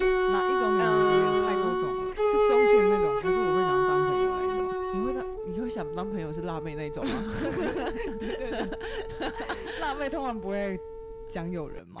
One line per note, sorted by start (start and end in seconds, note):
0.00 2.12 F#4
2.16 3.22 G#4
3.22 5.36 F#4
5.36 11.79 A4